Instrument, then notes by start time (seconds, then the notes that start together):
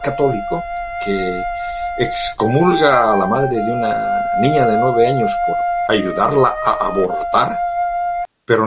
flute
0.00 F5
2.37 G5
3.53 F5
5.88 D#5
7.07 F5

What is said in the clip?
católico que excomulga a la madre de una niña de nueve años por ayudarla a abortar, pero